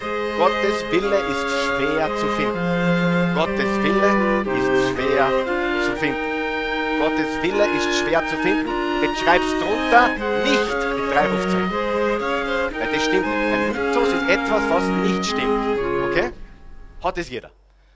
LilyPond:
<<
  \new Staff \with { instrumentName = "oboe" } { \time 4/4 \tempo 4 = 118 dis''2 f''2 | dis''4 f''4.~ f''16 d''4~ d''16~ | d''8. c''4 dis''4 f''4 g''16~ | g''2~ g''8. gis''4~ gis''16 |
g''8 gis''8 ais''2 gis''4 | fis''4 f''8 dis''2~ dis''8 | f''4 g''4 gis''4 f''4~ | f''4 dis''2 cis''4 | }
  \new Staff \with { instrumentName = "violin" } { \time 4/4 c''2 cis''2 | c''2.~ c''8. b'16~ | b'8. g'4 c''4. ais'8.~ | ais'1~ |
ais'2 dis''2 | c''4 cis''2 c''4 | cis''8 c''8 ais'4 c''4 gis'4 | ais'2 gis'2 | }
  \new Staff \with { instrumentName = "clarinet" } { \time 4/4 gis'1~ | gis'2~ gis'8. g'4~ g'16~ | g'16 f'8 dis'4 g'4 f'4 dis'16~ | dis'2~ dis'8. f'4~ f'16 |
dis'4 f'4 fis'4 dis'4 | gis'2 ais'4 gis'4~ | gis'4 dis'2 cis'4~ | cis'2 c'4 f'4 | }
  \new Staff \with { instrumentName = "cello" } { \time 4/4 gis2 cis'2 | gis4 f4.~ f16 g4~ g16~ | g8. c4 c'4 d'4 dis'16~ | dis'2~ dis'8. d'4~ d'16 |
dis'4 d'4 dis'4 c'4 | gis4 cis'4 fis4 gis4 | cis'4 dis'4 gis4 cis'8 c'8 | ais8 gis8 fis4 gis4 cis4 | }
>>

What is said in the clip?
Gottes Wille ist schwer zu finden. Gottes Wille ist schwer zu finden. Gottes Wille ist schwer zu finden und jetzt schreibst drunter nicht mit drei Rufzeichen. Weil das stimmt nicht. Ein Mythos ist etwas, was nicht stimmt. Okay? Hat es jeder.